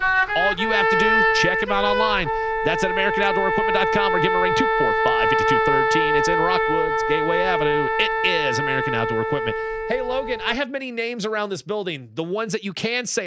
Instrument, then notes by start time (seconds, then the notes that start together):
oboe
0.00 F#4
0.27 G#4
0.58 A4
1.66 B4
2.24 A4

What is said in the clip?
All you have to do, check them out online. That's at AmericanOutdoorEquipment.com or give them a ring 245 5213. It's in Rockwoods, Gateway Avenue. It is American Outdoor Equipment. Hey, Logan, I have many names around this building, the ones that you can say